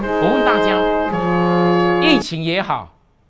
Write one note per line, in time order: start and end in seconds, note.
0.00 1.11 G#3
0.00 1.11 D#4
0.00 2.22 G#4
0.00 1.12 C5
1.11 2.22 F3
1.11 2.22 F4
1.11 2.22 C#5